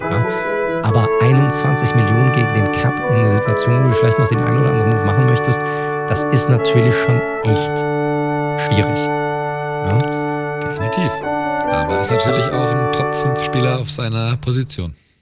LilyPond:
<<
  \new Staff \with { instrumentName = "trumpet" } { \time 4/4 \tempo 4 = 139 b'2 cis''4 d''4~ | d''1~ | d''4 cis''4 d''2~ | d''2.~ d''16 e''8.~ |
e''4~ e''16 fis''2~ fis''8.~ | fis''1~ | fis''4 a''4 fis''4 g''8 fis''8 | e''4 d''2. | }
  \new Staff \with { instrumentName = "horn" } { \time 4/4 gis'8 a'8 b'4 a'2~ | a'2. b'4~ | b'4 a'2.~ | a'1~ |
a'1~ | a'1~ | a'2. d''8 b'8 | cis''4 a'2. | }
  \new Staff \with { instrumentName = "trombone" } { \time 4/4 e'2. fis'4~ | fis'1 | e'2 fis'2~ | fis'2.~ fis'16 cis'8.~ |
cis'4~ cis'16 d'2~ d'8.~ | d'1~ | d'4 e'4 d'2 | a'8 g'8 fis'2. | }
  \new Staff \with { instrumentName = "tuba" } { \time 4/4 e8 fis8 gis8 e8 a4 d4~ | d2 d'4 b4 | gis4 a4 d2~ | d2~ d16 d'4 a8.~ |
a4~ a16 d2~ d8.~ | d1~ | d4 cis'4 d'8 cis'8 b8 g8 | a4 d2. | }
>>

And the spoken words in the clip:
Ja? Aber 21 Millionen gegen den Cap in einer Situation, wo du vielleicht noch den einen oder anderen Move machen möchtest, das ist natürlich schon echt schwierig. Ja. Definitiv. Aber ist natürlich also, auch ein Top-5-Spieler auf seiner Position.